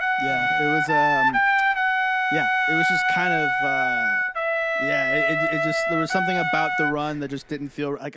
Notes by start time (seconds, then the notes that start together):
0.00 F#5
0.88 A5
1.33 G5
1.75 F#5
4.34 E5
6.09 F#5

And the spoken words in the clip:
Yeah, it was um, yeah, it was just kind of uh, yeah, it, it just there was something about the run that just didn't feel like